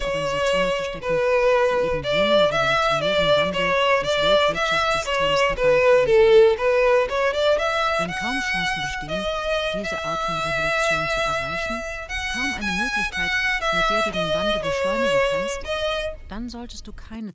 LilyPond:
\new Staff \with { instrumentName = "violin" } { \time 4/4 \tempo 4 = 119 cis''2 b'2 | d''4 e''4 d''4 cis''4 | d''4 e''4 cis''4 b'4 | a'4 b'4 cis''8 d''8 e''4 |
fis''2 dis''4. e''8~ | e''1 | fis''4 gis''4 fis''4 e''4 | dis''4 cis''2 dis''4 | }